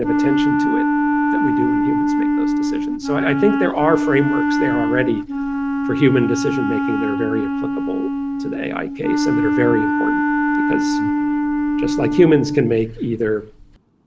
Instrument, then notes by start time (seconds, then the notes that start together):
clarinet
0.00 D4
2.99 C#4
3.73 D4
5.26 C#4
9.00 D4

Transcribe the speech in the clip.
of attention to it that we do when humans make those decisions. So I, I think there are frameworks there already for human decision making that are very applicable to the AI case and that are very important because just like humans can make either